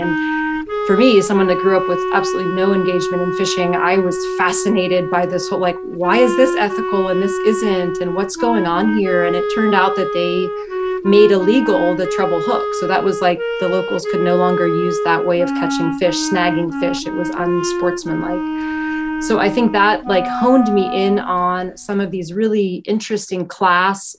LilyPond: \new Staff \with { instrumentName = "clarinet" } { \time 4/4 \tempo 4 = 90 dis'4 gis'4 fis'2~ | fis'1~ | fis'4 f'4 fis'2~ | fis'8 e'8 dis'8 gis'2~ gis'8 |
fis'8 f'8 dis'4 gis'2 | ais'4 gis'2 cis'4 | dis'4 cis'8 dis'8 f'4 dis'4~ | dis'2 b2 | }